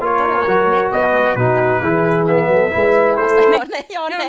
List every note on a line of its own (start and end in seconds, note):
0.00 0.45 A#3
0.00 0.45 F4
0.00 0.92 A#4
0.00 0.91 C#5
0.46 0.91 F#3
0.46 1.37 F#4
0.91 1.35 B3
0.91 1.35 B4
0.91 1.35 D#5
1.35 1.80 B2
1.35 1.83 D#4
1.35 1.80 F#4
1.35 2.25 B4
1.80 2.47 E3
1.80 2.28 E4
1.80 2.47 G#4
2.27 2.71 B3
2.27 3.16 E5
2.47 2.70 F#3
2.47 2.73 A4
2.71 3.17 G#3
2.71 3.57 E4
2.71 3.18 B4
3.16 3.57 A3
3.16 3.57 A4
3.16 3.57 C5